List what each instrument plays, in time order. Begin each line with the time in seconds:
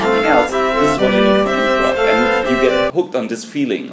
0.00 cello A3, trombone C4, clarinet A4, violin F5
0.23 cello B3, trombone D4
0.49 cello C4, trombone E4, clarinet G4, violin E5
0.72 trombone F4, clarinet A4
0.97 cello G3, trombone G4, clarinet B4, violin D5
1.45 cello C4, clarinet C5, violin E5
1.94 cello A3, trombone A4, violin F5
2.18 cello B3
2.44 cello C4, trombone G4, violin E5
2.67 clarinet B4, violin D5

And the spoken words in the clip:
something else. This is what you need for improv, and you get hooked on this feeling.